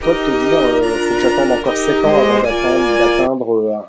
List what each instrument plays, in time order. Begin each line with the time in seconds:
0.01 cello D#4, viola G4, violin A#4 D#5
0.80 cello D4, viola F4, violin A#5
1.64 cello D#4, viola G4, violin D#5
2.04 cello G#3, violin C5
2.44 cello A#3, viola F4, violin D5 G#5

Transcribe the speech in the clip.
toi de te dire euh, faut que j'attende encore 7 ans avant d'atteindre